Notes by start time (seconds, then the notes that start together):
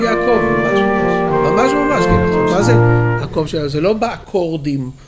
0.00 A#3 F4 D5
0.36 A3
0.66 G3 G4
0.96 F3
1.29 D#3 C5
1.92 F3 A3 F4
2.27 D#4
2.56 A#2 F3 D4 A#4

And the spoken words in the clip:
יעקב. ממש ממש. ממש ממש, כן. עכשיו, מה זה הקול של יעקב? זה לא באקורדים